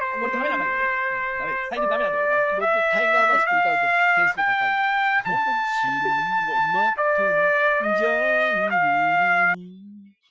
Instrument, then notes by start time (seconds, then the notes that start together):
trumpet
0.00 C5
1.75 D5
2.60 E5
3.46 F5
4.36 G5
5.24 A5
6.97 D5
7.82 D#5
8.70 F5